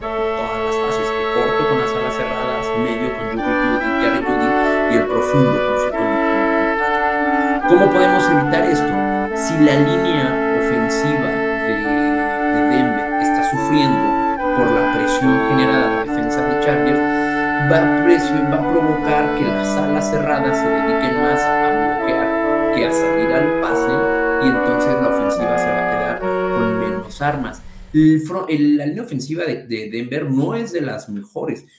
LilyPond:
<<
  \new Staff \with { instrumentName = "flute" } { \time 4/4 \tempo 4 = 71 e''1 | g''4 fis''8 e''8 d''4 e''4 | fis''4 g''4 fis''4 e''4~ | e''2 fis''4. g''8 |
a''4 g''2 fis''4~ | fis''2. e''4~ | e''4 fis''4 e''4 b'4 | cis''4 d''2 cis''4 | }
  \new Staff \with { instrumentName = "oboe" } { \time 4/4 cis''1 | d''8 e''8 a'4 b'4 a'4~ | a'4 g'4 a'2~ | a'1~ |
a'4 b'4 cis''4 a'4~ | a'2 b'2 | a'2. gis'4 | fis'2 gis'4 ais'4 | }
  \new Staff \with { instrumentName = "clarinet" } { \time 4/4 a'1 | d'8 e'8 fis'2 e'4 | d'8 cis'8 d'2 cis'4~ | cis'2 d'2 |
e'4 d'4 e'4 d'4~ | d'1 | cis'4 d'4 e'2~ | e'4 d'8 cis'8 b4 fis'4 | }
  \new Staff \with { instrumentName = "bassoon" } { \time 4/4 a1 | b8 cis'8 d'4 b4 cis'4 | d'4 b4 a8 g8 a4~ | a2 d'2 |
cis'4 b4 a4 d4~ | d4 d'8 cis'8 b8 a8 g4 | a4 d4 cis8 d8 e4 | ais4 b4 f4 fis4 | }
>>